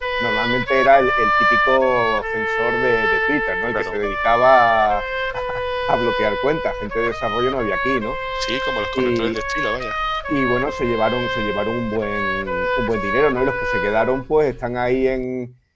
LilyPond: \new Staff \with { instrumentName = "oboe" } { \time 4/4 \tempo 4 = 135 b'4. cis''8 d''2 | cis''4 a'2.~ | a'4 d''2 c''4 | b'2.~ b'8 cis''8 |
dis''4 cis''4 c''2~ | c''4 cis''4 dis''4 cis''4 | c''2. cis''4 | b'4 cis''4 b'2 | }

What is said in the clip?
normalmente era el, típico censor de, Twitter, ¿no? El que se dedicaba a, bloquear cuentas. Gente de desarrollo no había aquí, ¿no? Sí, como los correctores de estilo, vaya. Y bueno, se llevaron, se llevaron un buen, un buen dinero, ¿no? Y los que se quedaron, pues están ahí en,